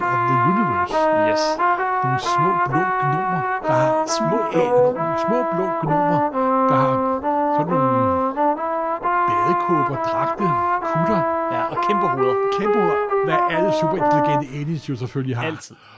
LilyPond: \new Staff \with { instrumentName = "trombone" } { \time 4/4 \tempo 4 = 133 f'2 dis'4. f'8 | fis'4 f'4 fis'2 | dis'4 e'4 b4 e'4~ | e'4 d'4 c'2 |
d'4 c'4. d'8 e'4 | f'2 e'4 f'4 | e'2 f'4 g'4 | gis'4 g'8 f'8 dis'4 d'4 | }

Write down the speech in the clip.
of the Universe. Yes. Nogle små blå gnomer, der har... Små blå gnomer. Små blå gnomer, der har sådan nogle badekåber, dragte, kutter, Ja, og kæmpe hoveder. kæmpe hoveder, hvad alle superintelligente aliens jo selvfølgelig har. Altid.